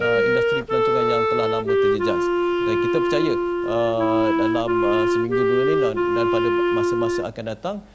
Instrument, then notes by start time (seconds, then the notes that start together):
clarinet
0.00 A#4
0.68 A4
1.65 G4
1.98 F4
3.97 E4
4.64 F4
5.27 G4
5.93 F4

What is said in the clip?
uh, industri pelancongan yang telah lama terjejas. Dan kita percaya uh, dalam uh, seminggu dua ni dan, dan pada masa-masa akan datang